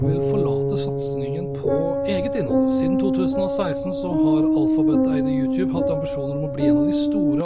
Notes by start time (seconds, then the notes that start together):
0.00 C#3
1.66 C#4
2.49 C4
3.31 C#4
4.10 D#4
4.92 C4
5.76 C#4
6.59 D4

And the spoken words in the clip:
vil forlate satsingen på eget innhold. Siden 2016 så har Alphabet-eide YouTube hatt ambisjoner om å bli en av de store